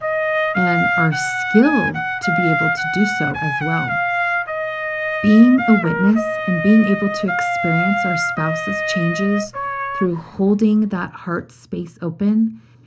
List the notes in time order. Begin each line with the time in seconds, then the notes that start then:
0.00 D#5
0.54 F5
1.11 F#5
1.63 G#5
1.93 F#5
2.22 F5
2.77 F#5
3.33 G#5
3.61 F#5
3.89 F5
4.46 D#5
5.58 F5
5.83 A#4
6.15 D#5
7.27 F5
8.36 D#5
9.53 C#5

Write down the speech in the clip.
and our skill to be able to do so as well. Being a witness and being able to experience our spouse's changes through holding that heart space open